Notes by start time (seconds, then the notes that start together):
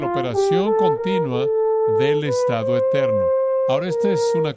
0.00 F4
0.33 G4
0.65 A4
0.96 A#4
1.30 A4
2.25 B4
2.57 C5
3.87 A#4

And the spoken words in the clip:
la operación continua del estado eterno. Ahora, esta es una